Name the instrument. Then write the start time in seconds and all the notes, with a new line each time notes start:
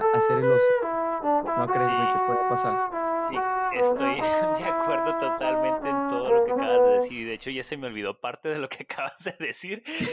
trombone
0.00 A4
0.41 B4
0.82 E4
1.22 D4
1.46 E4
1.67 F#4
2.91 E4
3.35 F#4
3.74 B3
3.96 C#4
4.20 D#4
4.61 E4
5.41 D#4
5.81 C#4
6.27 A#3
6.46 B3
6.55 C#4
6.65 B3